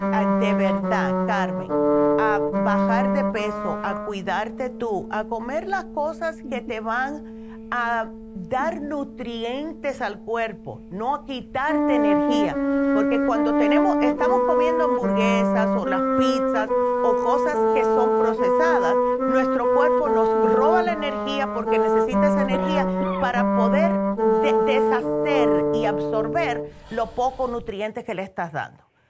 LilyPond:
\new Staff \with { instrumentName = "bassoon" } { \time 4/4 \tempo 4 = 72 g4 fis4 d4 g4 | gis4 a2.~ | a1~ | a2 d'4 cis'4 |
d'4 b4 g4 c'4 | b4 a4 b4 c'8 b8 | a4 gis4 a8 g8 fis4 | g4 a4 d2 | }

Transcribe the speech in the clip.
de verdad, Carmen, a bajar de peso, a cuidarte tú, a comer las cosas que te van a dar nutrientes al cuerpo, no a quitarte energía. Porque cuando tenemos, estamos comiendo hamburguesas o las pizzas o cosas que son procesadas, nuestro cuerpo nos roba la energía porque necesita esa energía para poder deshacer y absorber lo poco nutrientes que le estás dando.